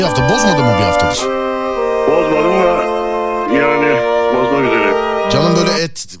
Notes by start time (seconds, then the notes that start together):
0.00 B3 D4 D5 G5
0.58 F5
1.17 C4 G4 C5 D#5
1.74 A#3
2.31 A3 F4
3.48 A#3 A#4 D5
4.62 A3 G4 D#5
5.23 G3